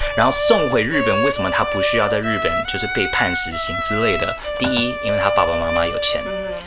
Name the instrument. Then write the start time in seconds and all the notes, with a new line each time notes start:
violin
0.00 D5
0.91 C#5
1.33 D5
2.23 E5
2.65 F#5
3.51 E5
4.43 D5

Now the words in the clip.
然后送回日本，为什么他不需要在日本就是被判死刑之类的？第一，因为他爸爸妈妈有钱，嗯、